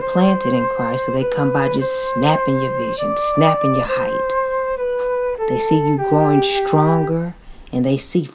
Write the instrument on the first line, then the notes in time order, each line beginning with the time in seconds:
flute
0.00 C5
1.20 B4
1.79 C5
2.97 D5
3.88 C5
4.77 B4
5.38 A4
5.97 G4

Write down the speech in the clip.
planted in Christ, so they come by just snapping your vision, snapping your height. They see you growing stronger and they see